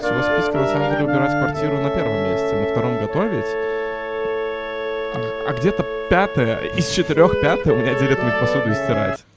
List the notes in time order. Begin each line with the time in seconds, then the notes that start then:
0.00 A#3 D4 F4 D5
0.29 A3
0.52 G3 A#4 E5
0.79 F5
0.89 G5
1.00 D3 A4
1.06 F5
1.53 A3 C#4 E5
3.08 E4 C#5
7.11 G#3 B4
7.64 A3 A4 C#5
7.90 G#3
8.15 F#3 A3 D5
8.39 B3
8.63 C#3 C#4 E5
8.92 G#4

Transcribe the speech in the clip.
всего списка, на самом деле, убирать квартиру на первом месте, на втором готовить. А, а где-то пятое, из четырех пятое у меня делит мыть посуду и стирать.